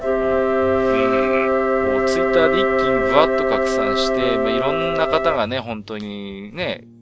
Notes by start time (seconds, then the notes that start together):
0.00 C4 G4 C5 E5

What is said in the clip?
うん。うん。こう、ツイッターで一気にブワッと拡散して、まあ、いろんな方がね、本当にね、